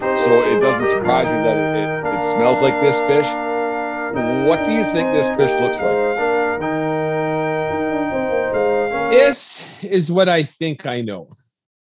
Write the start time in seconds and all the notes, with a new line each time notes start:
0.00 C4 D#4 G4 C5
0.19 A#3
0.40 G#3 G#4
0.61 F4 D5
0.79 G3 G4 A#4 D#5
1.00 F3 D4 F5
1.21 D#3 D#4 G5
2.01 A#3 D4 F5
4.13 D#4 G5
4.57 D4
4.95 C4 C5 G#5
5.36 A#3 G4 G5
5.78 G#3 C5 F5
6.17 A#3 D4 A#4
6.57 D#3 D#4 G5
7.69 D#4
7.90 D4
8.10 C4 C5
8.29 A#3
8.53 G#3 F5
8.90 A#3 C#4 A#4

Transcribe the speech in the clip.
So it doesn't surprise me that it, it, it smells like this fish. What do you think this fish looks like? This is what I think I know.